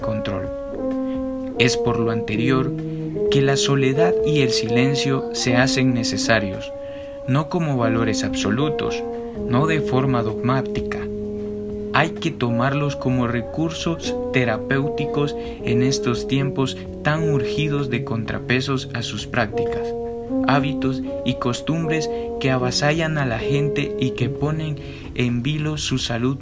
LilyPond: \new Staff \with { instrumentName = "tuba" } { \time 4/4 \tempo 4 = 77 cis'4 c'4 ais4 dis4 | gis4 a4 ais4 c'4 | cis'2 c'4 ais4 | gis1 |
cis'2 b4 ais4 | gis4 fis4 gis4 cis4~ | cis4 ais4 c'4 cis'4 | ais4 fis4 gis4 cis4 | }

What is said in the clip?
control. Es por lo anterior que la soledad y el silencio se hacen necesarios, no como valores absolutos, no de forma dogmática. Hay que tomarlos como recursos terapéuticos en estos tiempos tan urgidos de contrapesos a sus prácticas hábitos y costumbres que avasallan a la gente y que ponen en vilo su salud